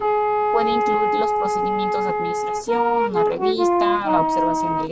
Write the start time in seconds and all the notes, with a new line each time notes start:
0.00 G#4
2.67 A#4
3.10 G#4
3.36 F#4
3.54 F4
4.02 D#4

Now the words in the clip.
puede incluir los procedimientos de administración, una revista, la observación del